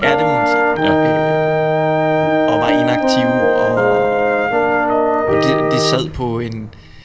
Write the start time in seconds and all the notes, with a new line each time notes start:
0.00 A#3 D4 A#4 F5
0.73 D#3 D#4 G5
2.22 D#4
2.65 D4
3.00 C4 C5
3.38 A#3
3.75 G#3 F5
4.50 A#3 D4 A#4
4.89 D#5
5.27 D#3 G4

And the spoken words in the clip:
Ja, det må man sige. Ja. Øh, og var inaktiv, og, øh, og det, det sad på en,